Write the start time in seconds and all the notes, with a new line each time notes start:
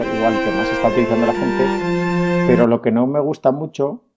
0.00 C4 E4 C5 G5
0.46 A#3
0.88 A3 F4 A5
1.33 G3 A#4
1.78 F3 C5